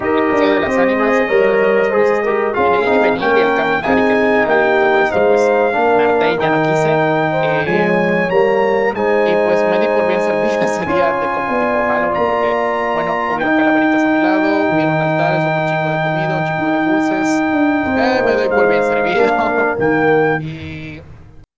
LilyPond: <<
  \new Staff \with { instrumentName = "trumpet" } { \time 4/4 \tempo 4 = 94 dis''1 | f''4 g''4 gis''4 g''4 | f''2 g''2 | gis''4 ais''4 gis''2~ |
gis''2. ais''4~ | ais''4 g''2.~ | g''1~ | g''4 f''2 g''4 | }
  \new Staff \with { instrumentName = "horn" } { \time 4/4 ais'4 c''4 cis''4 c''8 ais'8 | gis'4 ais'4 gis'4 g'4 | c''4 ais'2~ ais'8 c''8 | cis''2 c''2~ |
c''4 cis''4 d''2~ | d''4 ais'2.~ | ais'1 | c''2 ais'2 | }
  \new Staff \with { instrumentName = "trombone" } { \time 4/4 g'4. gis'8 ais'4 gis'8 g'8 | f'8 dis'8 cis'4 dis'2~ | dis'4 d'4 dis'2 | gis4 ais4 dis'2~ |
dis'4 f'2.~ | f'4 dis'2.~ | dis'1~ | dis'2 d'4 ais4 | }
  \new Staff \with { instrumentName = "tuba" } { \time 4/4 dis'8 d'8 c'4 g4 gis4 | cis'8 c'8 ais4 c'4 ais4 | gis4 ais4 dis2 | f4 g4 gis2~ |
gis4 cis'4 b4 ais4~ | ais4 dis'2 dis4~ | dis2 dis'4. d'8 | c'8 ais8 gis4 ais4 dis4 | }
>>